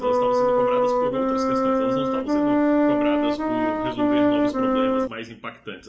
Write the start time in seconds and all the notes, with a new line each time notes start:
0.00 B3
1.11 C4
2.25 D4
3.37 D#4
3.96 D4
4.52 C4